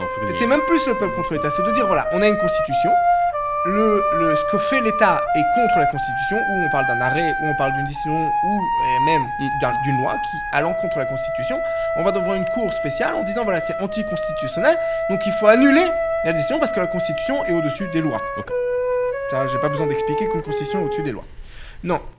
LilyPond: \new Staff \with { instrumentName = "flute" } { \time 4/4 \tempo 4 = 91 c''2 d''4 dis''4 | f''4 d''2. | f''4 g''2. | gis''4 ais''4 gis''2 |
e''1~ | e''4 dis''4 e''2~ | e''2. cis''4 | b'4 cis''4 a'4 gis'4 | }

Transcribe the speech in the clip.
entre guillemets. C'est même plus le peuple contre l'État. C'est de dire voilà, on a une Constitution. Le, le- ce que fait l'État est contre la Constitution, ou on parle d'un arrêt, ou on parle d'une décision, ou euh, même Mm. d'un- d'une loi qui allant contre la Constitution. On va devant une cour spéciale en disant voilà, c'est anticonstitutionnel, donc il faut annuler la décision parce que la Constitution est au-dessus des lois. Ok. Ça, j'ai pas besoin d'expliquer qu'une Constitution est au-dessus des lois. Non,